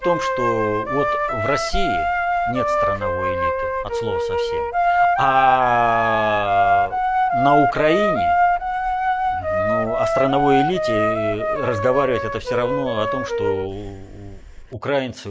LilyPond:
\new Staff \with { instrumentName = "flute" } { \time 4/4 \tempo 4 = 140 c''2 d''4 e''4 | f''2 d''4 c''4~ | c''4 ais'2 f''4 | g''4 gis''2 f''4 |
fis''4 f''4 dis''4 f''4 | fis''2 dis''4 e''4 | fis''4 dis''4 e''8 dis''8 cis''4~ | cis''4 b'4 cis''4 ais'4 | }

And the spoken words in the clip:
том, что вот в России нет страновой элиты, от слова совсем. А на Украине, ну, о страновой элите разговаривать это все равно о том, что украинцы